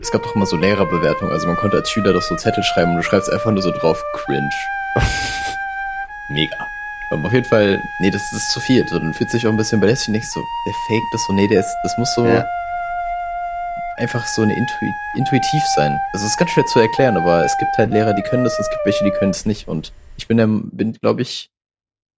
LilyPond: \new Staff \with { instrumentName = "flute" } { \time 4/4 \tempo 4 = 99 ais'4 c''4 d''4 dis''4 | f''4 d''2 g''4~ | g''2 gis''2~ | gis''1~ |
gis''4 ais''2 f''4~ | f''2. gis''4~ | gis''4 g''4. gis''8 ais''4 | g''4. f''8 dis''4 d''4 | }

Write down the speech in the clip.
Es gab doch immer so Lehrerbewertungen. Also man konnte als Schüler doch so Zettel schreiben und du schreibst einfach nur so drauf, cringe. Mega. Aber auf jeden Fall, nee, das ist zu viel. So, dann fühlt sich auch ein bisschen belästigt nicht so, der fake das so, nee, der ist, das muss so ja. einfach so eine Intu intuitiv sein. Also es ist ganz schwer zu erklären, aber es gibt halt Lehrer, die können das und es gibt welche, die können es nicht. Und ich bin, der, bin, glaube ich,